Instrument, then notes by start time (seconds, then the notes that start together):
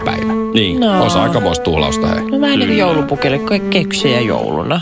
double bass
0.00 A3
0.90 D4
1.10 C#4
1.33 B3
1.75 A3
2.67 D4
2.87 C#4
3.16 B3
3.34 A3
3.55 G3
4.00 A3